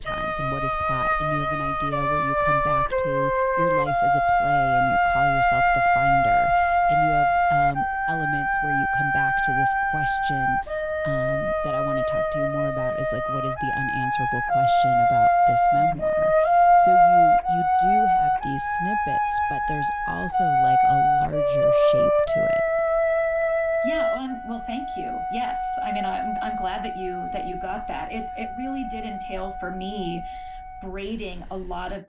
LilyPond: \new Staff \with { instrumentName = "flute" } { \time 4/4 \tempo 4 = 62 dis''2 d''4 c''4 | f''1 | g''2. dis''4~ | dis''2 gis''4 f''4~ |
f''8 dis''8 f''4 fis''4 gis''4~ | gis''4 fis''4 d''4 e''4~ | e''4 fis''2.~ | fis''1 | }